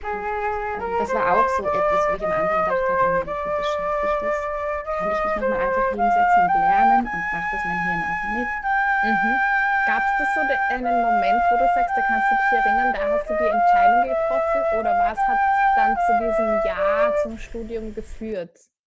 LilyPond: \new Staff \with { instrumentName = "flute" } { \time 4/4 \tempo 4 = 111 gis'4. ais'8 c''4 d''4 | dis''4 c''4 d''2~ | d''4 dis''4 c''4 f''4 | g''4 gis''2. |
g''1 | f''2 g''2 | d''8 dis''8 f''4 e''4. f''8 | g''4. f''8 e''4 d''4 | }